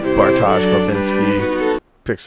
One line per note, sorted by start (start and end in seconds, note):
0.00 0.43 C3
0.00 0.46 E4
0.00 0.46 G4
0.00 0.48 C5
0.43 0.87 F#3
0.43 1.35 D4
0.43 0.91 A4
0.43 0.91 D5
0.91 1.35 G3
0.91 1.36 G4
0.91 1.58 B4
1.35 1.79 B3
1.35 1.79 D#4
1.35 1.79 F#4
1.58 1.79 A4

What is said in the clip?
Bartosz Fabinski picks